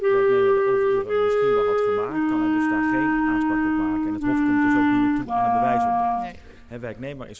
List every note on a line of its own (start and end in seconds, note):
0.00 1.05 G4
1.05 2.09 G#4
2.09 4.19 D#4
4.19 5.24 D4
5.25 6.31 A#3